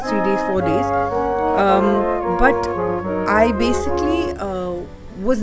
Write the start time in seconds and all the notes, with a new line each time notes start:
0.00 C4 D#4 D#5 G#5
0.56 C#4 G#4 C#5 F5
1.09 A#3 C#4 F#5
1.36 D#4
1.65 A3 F4 C5 F5
1.93 D#5
2.20 A#3 A#4 C#5
2.72 F3 G#4
3.02 F#3 D#4 A#4
3.28 G#3 C5
3.54 F4 G#4
3.70 F#4
3.83 C#3 F4 C#5